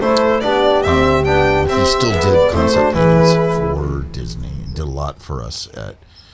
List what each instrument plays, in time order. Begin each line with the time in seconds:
0.00 double bass A3, trombone E4, horn A4, violin C5
0.40 double bass B3, trombone D4, horn G4, violin D5
0.82 double bass C4, trombone C4, violin E5
1.24 double bass B3, trombone D4, violin G5
1.67 double bass C4, trombone C4, violin E5
2.10 double bass G#3, trombone B3, horn B4
2.33 violin D5
2.52 double bass A3, trombone C4, horn E4, violin C5
2.73 trombone D4, horn F#4
2.93 double bass E3, trombone E4, horn G#4, violin B4